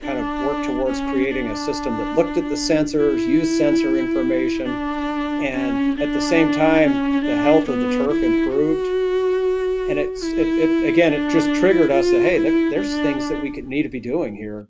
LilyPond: \new Staff \with { instrumentName = "viola" } { \time 4/4 \tempo 4 = 141 d'2 cis'4 d'4~ | d'2. e'4~ | e'2. d'4~ | d'4 cis'4 d'2 |
cis'4 d'4 b4 e'4 | fis'1 | e'2 d'4. e'8 | f'4 e'4 d'2 | }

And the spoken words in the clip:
kind of worked towards creating a system that looked at the sensors used sensor information and at the same time the health of the turf improved. And it's it, it, again it just triggered us that hey there, there's things that we could need to be doing here